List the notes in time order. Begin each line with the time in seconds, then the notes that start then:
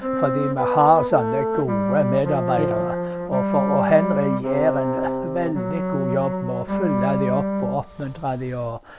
0.00 C4
0.56 B3
1.09 A3
1.66 G3
2.23 F3
3.30 G3
4.41 C3
5.54 F#3
6.67 G3